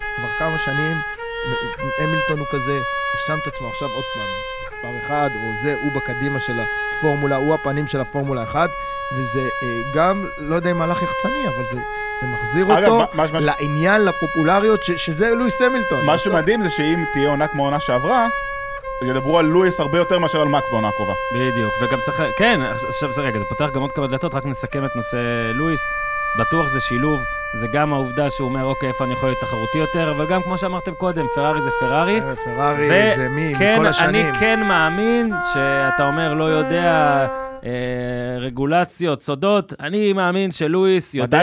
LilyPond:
\new Staff \with { instrumentName = "oboe" } { \time 4/4 \tempo 4 = 51 gis'4 ais'8 c''8 cis''4 c''4 | gis'2. cis''4~ | cis''4 c''4 gis'4 cis''4~ | cis''4 c''4 gis'4 cis''4 |
c''1~ | c''4 d''2. | c''2~ c''8 ais'4 a'8~ | a'8 g'16 f'16 g'4 f'4 c'4 | }